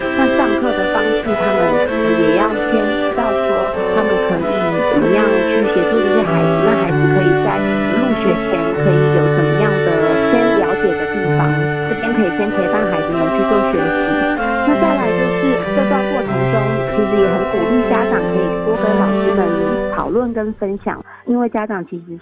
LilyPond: <<
  \new Staff \with { instrumentName = "clarinet" } { \time 4/4 \tempo 4 = 96 c''4 d''4 e''8. d''16 c''4 | d''4 e''4 d''4 e''8 d''8 | c''4 d''4 e''4 fis''4 | e''2 d''2 |
e''4 fis''2. | d''4 e''4 g''4 f''8 e''8 | d''2 e''2~ | e''4 d''2. | }
  \new Staff \with { instrumentName = "viola" } { \time 4/4 g'4. a'8 b'4 a'4~ | a'8 g'4. a'4 b'4 | a'4. fis'8 g'4 fis'4 | b'4 a'2.~ |
a'1 | g'2. c''4~ | c''4 b'4 c''4 g'4 | a'2 g'2 | }
  \new Staff \with { instrumentName = "cello" } { \time 4/4 e'4 d'4 b4 e'4 | d'4 c'2 b4 | e'4 d'4 cis'4 d'4~ | d'4 cis'4 fis'2 |
e'4 d'2.~ | d'4 c'4 d'4 c'4 | a'4 g'2 c'4~ | c'2 b8 a8 b4 | }
  \new Staff \with { instrumentName = "double bass" } { \time 4/4 c'4 b4 gis4 a4 | b4 c'4 fis4 gis4 | a4 b4 e4 d4 | g4 a4 d2 |
cis'4 d'4 d4 d'4 | b4 c'4 b4 a8 g8 | f4 g4 c4 c'8 b8 | a8 g8 f4 g2 | }
>>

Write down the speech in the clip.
那上课的方式，他们也要先知道说，他们可以怎么样去协助这些孩子。那孩子可以在入学前可以有怎么样的先了解的地方，这边可以先陪伴孩子们去做学习。那再来就是这段过程中，其实也很鼓励家长可以多跟老师们讨论跟分享，因为家长其实。